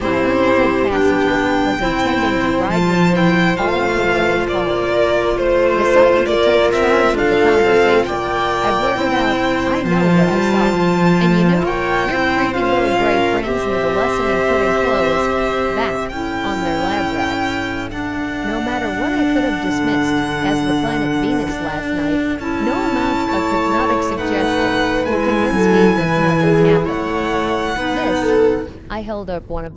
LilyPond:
<<
  \new Staff \with { instrumentName = "violin" } { \time 4/4 \tempo 4 = 67 c''4 g''2 a''8 g''8 | f''4 d''4 c''4 d''8 e''8 | f''4 g''2 a''4~ | a''4 g''4 f''4 e''4~ |
e''2 g''2 | fis''1~ | fis''4 a''2 fis''4 | gis''2 fis''2 | }
  \new Staff \with { instrumentName = "viola" } { \time 4/4 g'2 c''2~ | c''4. ais'8 c''4 ais'4 | a'4 d''4 c''2~ | c''4 cis''8 c''4 ais'8 c''4~ |
c''2 a'2~ | a'1~ | a'2 cis''4 b'4~ | b'8 a'8 b'8 gis'8 cis''4 b'8 a'8 | }
  \new Staff \with { instrumentName = "clarinet" } { \time 4/4 e'4 d'4 e'4 f'8 e'8 | f'1~ | f'2 e'4 f'4~ | f'4. e'8 f'4 g'4~ |
g'2 e'2 | d'1~ | d'4 e'2 dis'4 | e'2. dis'4 | }
  \new Staff \with { instrumentName = "cello" } { \time 4/4 c'4 b4 c'4 f4 | a4 ais4 a4 ais8 c'8 | d'8 c'8 ais4 c'4 f8 g8 | f4 ais8 c'8 cis'4 c'4~ |
c'2 cis'2 | d'2 d2 | d'4 cis'4 a2 | gis8 fis8 e4 a4 b4 | }
>>